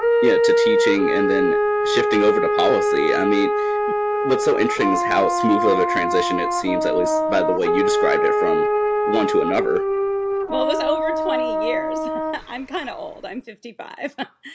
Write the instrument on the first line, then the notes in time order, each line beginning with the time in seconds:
trombone
0.00 A#4
0.97 G#4
4.79 F4
6.65 D#4
7.65 G#4
9.55 G4
10.48 D#4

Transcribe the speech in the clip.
you know to teaching and then shifting over to policy. I mean, what's so interesting is how smooth of a transition it seems, at least by the way you described it, from one to another. Well, it was over 20 years. I'm kind of old. I'm 55.